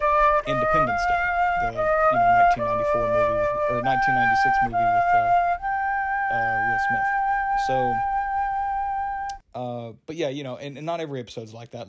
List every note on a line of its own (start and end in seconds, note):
0.00 0.42 D5
0.45 0.86 D#5
0.86 1.72 F5
1.74 2.13 D#5
2.13 2.56 F5
2.57 3.82 D5
3.82 4.68 G5
4.71 5.57 F5
5.57 9.41 G5